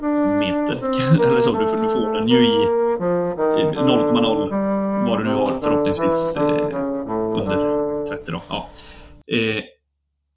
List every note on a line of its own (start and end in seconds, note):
0.00 0.74 D4
0.80 1.16 C4
1.16 1.52 A#3
1.52 2.26 A3
2.28 2.98 A#3
2.98 3.35 F3
3.36 3.73 D#3
3.73 4.47 D3
4.49 5.22 G3
5.22 5.59 C3
5.60 5.96 D3
5.96 6.33 E3
6.34 6.69 D3
6.69 7.05 C#3
7.05 7.42 A2
7.44 8.18 D3